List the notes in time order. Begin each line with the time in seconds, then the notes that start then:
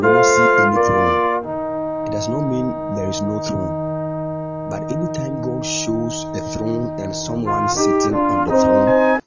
0.00 A3 F4 C5 F5
0.69 A#3 A#4 D5
1.40 D#3 D#4 G5
7.45 F4
7.76 D#4 G4
8.11 D4 F4
8.48 C4 D#4 C5
8.86 G#5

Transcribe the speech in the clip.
will not see any throne. It does not mean there is no throne. But anytime God shows a throne and someone sitting on the throne,